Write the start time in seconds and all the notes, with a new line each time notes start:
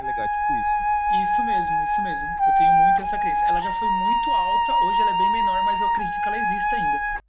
0.00 G#5
2.39 G5
3.01 G#5
3.61 A#5
5.98 G#5